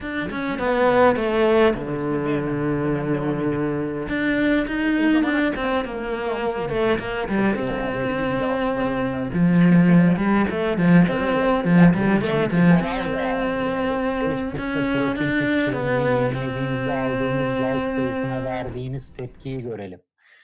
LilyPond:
\new Staff \with { instrumentName = "cello" } { \time 4/4 \tempo 4 = 103 d'8 cis'8 b4 a4 d4~ | d2. d'4 | dis'4 d'8 c'8 ais4. a8 | ais8 g8 c'2. |
f4. g8 a8 f8 c'4 | f8 g8 a8 f8 c'2~ | c'4 cis'4 d'4 b4 | c'1 | }